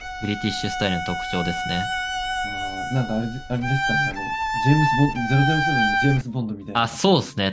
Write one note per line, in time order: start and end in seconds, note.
0.00 3.61 F#5
3.61 4.12 G5
4.15 5.15 A5
5.15 6.18 G5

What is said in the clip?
ブリティッシュスタイルの特徴ですね。あーなんかあれであれですかねあのジェームス・ボン007のジェームス・ボンドみたいなあ、そうですね。